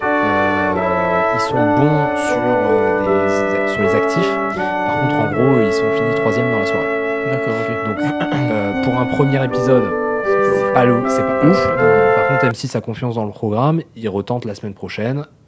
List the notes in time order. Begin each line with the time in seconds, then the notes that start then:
0.00 D4 F#4 A4 D5
0.75 C#4 E4 E5
1.50 D4 F#5
1.89 C#4
2.28 B3 B4
2.64 A3
3.05 G3 E5
3.79 A3 C#4 A4
4.15 G3
4.54 F#3 D4 F#5
4.94 D3
5.31 A3 C#4 E5
7.94 D4 F#5
8.72 C4
9.49 B3 G4 D5
9.88 A4
10.23 G3 G4 B4
10.99 C4 C5 E5
11.41 B3
11.76 A3 A4 F5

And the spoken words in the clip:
Euh, ils sont bons sur, euh, des, sur les actifs. Par contre, en gros, ils sont finis troisième dans la soirée. D'accord, ok. Donc, euh, pour un premier épisode, C'est pas ouf. pas le- c'est pas Ouais, ouf. c'est pas dingue, ouais. Par contre, M6 a confiance dans le programme, il retente la semaine prochaine